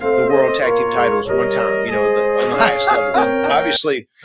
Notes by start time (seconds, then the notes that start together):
0.00 A3 C4 C5 F5
0.29 D#5
0.60 A#3 F4 A#4 C#5
0.94 G#3
1.22 G3 A#4 C#5 D#5
1.88 G#3 G#4 C5
2.50 C#4 C#5 F5
3.13 C4 A#4 G5
3.46 A#3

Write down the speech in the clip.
the World Tag Team titles one time. You know, the on the highest level. And obviously,